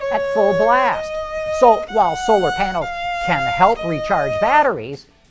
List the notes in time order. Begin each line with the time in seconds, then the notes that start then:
0.00 C#5
0.92 D#5
1.87 F#5
2.81 F5
3.75 D#5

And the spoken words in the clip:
at full blast. So while solar panels can help recharge batteries,